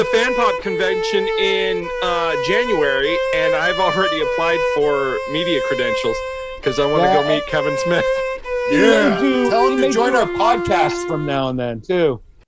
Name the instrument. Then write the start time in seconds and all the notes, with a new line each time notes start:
violin
0.00 B4
0.63 A4
1.81 B4
3.03 C5
3.61 D5
4.19 B4
4.80 C5
6.63 D5
7.48 C5
8.44 B4
9.00 G4
10.22 F4